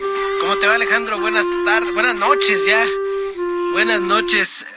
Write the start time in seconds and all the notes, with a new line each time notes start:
0.00 G4
1.14 F4
2.23 G4
3.34 F4